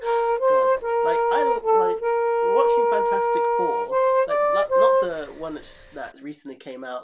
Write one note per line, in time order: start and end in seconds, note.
0.00 0.39 A#4
0.39 0.79 C5
0.81 1.60 A#4
1.60 2.00 A4
2.00 3.89 A#4
3.89 4.27 C5
4.27 4.67 D5
4.68 5.08 C5